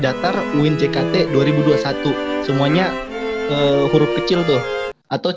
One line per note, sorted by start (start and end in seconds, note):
0.00 0.64 G#3
0.00 0.65 B3
0.00 0.61 B4
0.00 0.92 E5
0.61 1.27 E3
0.61 1.87 E4
0.61 1.23 G#4
0.96 1.27 D5
1.26 1.84 A3
1.26 1.85 A4
1.26 1.87 C5
1.84 2.45 B3
1.84 2.47 D4
1.84 3.08 G4
1.84 2.46 D5
2.46 3.06 C4
2.46 3.70 C4
2.46 3.07 E5
3.06 3.67 A3
3.06 3.71 A4
3.06 3.70 F5
3.69 4.91 A#3
3.69 4.31 F4
3.69 4.31 A#4
3.69 4.31 D5
4.31 4.92 G#4
4.31 4.62 D5
4.31 4.92 F5
4.62 4.92 C5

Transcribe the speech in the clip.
datar UIN JKT 2021. Semuanya eh, huruf kecil tuh. Atau